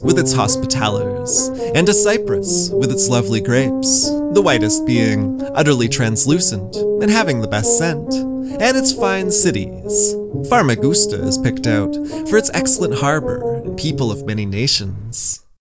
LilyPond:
\new Staff \with { instrumentName = "tuba" } { \time 4/4 \tempo 4 = 134 c4 c'4 b4 c'8 ais8 | gis4 g8 f8 g2 | c'4 d'4 dis'4 c'4 | cis'4 cis4 fis4 gis4 |
cis'4 ais4 c'4 cis'8 c'8 | ais8 gis8 fis4 gis4 cis4 | gis4 c'4 d'4 dis'8 cis'8 | c'8 gis8 cis'8 b8 ais8 fis8 cis4 | }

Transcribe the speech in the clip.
with its hospitallers, and to Cyprus with its lovely grapes, the whitest being utterly translucent and having the best scent and its fine cities. Famagusta is picked out for its excellent harbor and people of many nations.